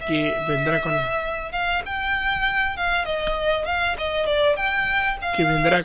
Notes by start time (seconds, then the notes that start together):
0.00 E5
1.51 F5
1.85 G5
2.76 F5
3.05 D#5
3.65 F5
3.97 D#5
4.26 D5
4.56 G5
5.21 F5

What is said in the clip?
que vendrá con que vendrá